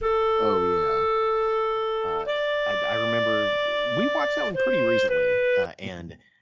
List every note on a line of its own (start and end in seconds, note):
0.01 2.26 A4
2.26 4.52 D5
4.54 5.09 C5
5.09 5.66 B4